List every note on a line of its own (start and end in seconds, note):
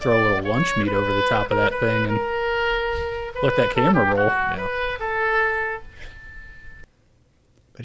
0.00 0.41 D5
0.44 0.85 C#5
0.86 1.48 B4
1.50 1.70 A#4
1.70 2.08 B4
2.08 3.32 A#4
3.35 3.75 B4
3.75 3.94 A4
3.94 4.14 G4
4.16 4.57 F#4
4.57 4.98 B4
4.99 5.82 A4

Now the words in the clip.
throw a little lunch meat over the top of that thing and let that camera roll. yeah. But